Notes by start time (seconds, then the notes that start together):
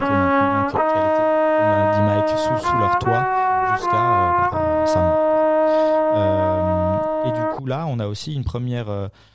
0.00 C#4
0.76 D#4
2.63 F4
3.04 F#4
3.81 F4
4.52 D#4